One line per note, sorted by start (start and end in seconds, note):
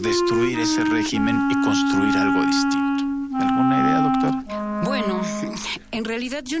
0.00 0.51 F4
0.51 1.06 D#4
1.11 3.30 C#4
3.30 4.41 C4
4.44 5.56 G#3